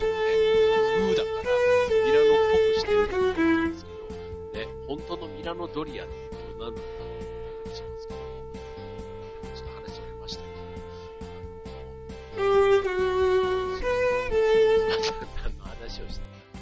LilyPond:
\new Staff \with { instrumentName = "violin" } { \time 4/4 \tempo 4 = 126 a'2. b'4 | a'2 gis'8 fis'8 e'4 | a'1~ | a'1~ |
a'1~ | a'1~ | a'2 g'4 fis'4~ | fis'4 b'4 a'2 | }